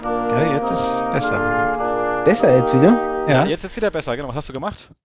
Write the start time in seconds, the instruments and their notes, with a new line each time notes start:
0.00 bassoon A#2, clarinet A#3, oboe D4, flute A#4
0.59 bassoon C3, oboe D#4
1.17 bassoon D3, oboe F4, flute G#4
1.76 bassoon A#2, oboe D4
2.36 bassoon D#3, oboe D#4, flute G4